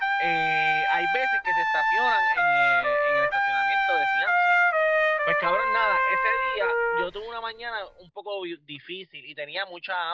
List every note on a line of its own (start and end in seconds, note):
0.00 1.42 G5
1.44 2.35 A5
2.35 2.83 F5
2.83 3.30 D5
3.31 4.25 G5
4.26 4.72 F5
4.72 5.18 D#5
5.18 5.42 D5
5.42 6.60 C5
6.60 7.08 A#4